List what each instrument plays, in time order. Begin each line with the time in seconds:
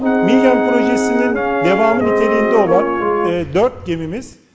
0.00 tuba C4, trombone D#4, horn G#4, trumpet F#5
1.31 tuba C#4, trombone C#4, trumpet F5
2.00 tuba G#3, trombone C4, trumpet D#5
2.35 horn F#4
2.65 tuba A#3, trombone C#4, horn F4, trumpet C#5
2.99 tuba G#3, trombone F4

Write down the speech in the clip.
Milgen projesinin devamı niteliğinde olan e, 4 gemimiz